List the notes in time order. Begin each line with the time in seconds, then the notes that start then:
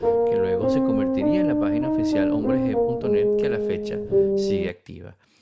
0.02 A#3
0.61 C4
1.21 D4
1.82 D#4
2.12 D4
2.44 C4
2.73 A#3
3.01 G#3
4.10 G3